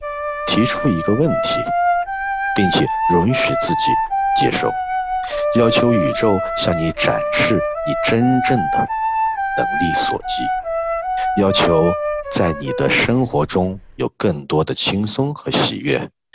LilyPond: \new Staff \with { instrumentName = "flute" } { \time 4/4 \tempo 4 = 147 d''2. e''4 | f''4 g''2 a''4 | e''4 a''4 g''4 fis''4~ | fis''4 d''2 e''4~ |
e''4 d''2 e''4 | fis''4 g''8. a''4~ a''16 g''4~ | g''4 fis''4 e''4 fis''4 | d''2 cis''4 b'4 | }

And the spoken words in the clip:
提出一个问题，并且允许自己接受，要求宇宙向你展示你真正的能力所及，要求。在你的生活中有更多的轻松和喜悦，